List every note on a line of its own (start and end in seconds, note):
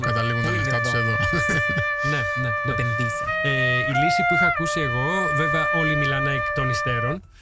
0.01 3.26 D5
3.26 3.91 D#5
3.93 4.55 F5
4.55 7.16 D5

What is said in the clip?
καταλήγουν Πού τα είναι λεφτά τους εδώ; εδώ. ναι, ναι, που ναι. επενδύσαν. Ε, η λύση που είχα ακούσει εγώ, βέβαια όλοι μιλάνε εκ των υστέρων,